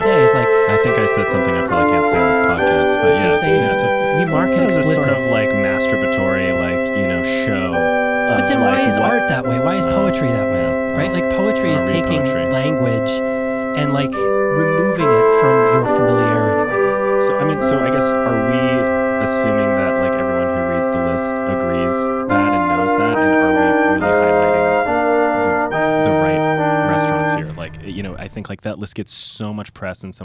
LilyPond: <<
  \new Staff \with { instrumentName = "trumpet" } { \time 4/4 \tempo 4 = 70 e''2 f''4 g''4~ | g''4 e''2.~ | e''4 g''2 e''4~ | e''1~ |
e''8 d''4 c''4 d''4.~ | d''8 e''2.~ e''8~ | e''2 f''4 g''4 | f''2 g''2 | }
  \new Staff \with { instrumentName = "horn" } { \time 4/4 c''4. b'8 a'4 g'8 a'8 | b'4 c''2.~ | c''4 d''2 c''4~ | c''1~ |
c''8 b'4 a'4 g'8 a'8 b'8~ | b'8 c''2.~ c''8~ | c''2~ c''8 ais'4. | c''4 ais'2. | }
  \new Staff \with { instrumentName = "trombone" } { \time 4/4 a'4 g'4 f'8 e'8 d'4 | g'1~ | g'1~ | g'1~ |
g'4. e'4 d'4 g'8~ | g'1~ | g'2 f'4 dis'8 d'8 | dis'4 d'4 dis'4 d'4 | }
  \new Staff \with { instrumentName = "tuba" } { \time 4/4 a4. c'8 d'8 c'8 b8 a8 | g4 c'2.~ | c'4 b2 c'4~ | c'1~ |
c'8 g4 a4 b4 g8~ | g8 c'2.~ c'8~ | c'2 d'4 dis'4 | gis4 ais4 dis2 | }
>>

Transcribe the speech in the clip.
day. It's like I think I said something I probably can't say on this podcast, but yeah, say yeah, a- we market it was a sort of like masturbatory, like you know, show. But then why is what- art that way? Why is poetry that way? yeah, right? Oh. Like poetry is taking poetry. language and like removing it from your familiarity with it. So I mean, so I guess are we assuming that like everyone who reads the list agrees that and knows that, and are we really highlighting the the right restaurants here? Like eh, you know, I think like that list gets so much press and so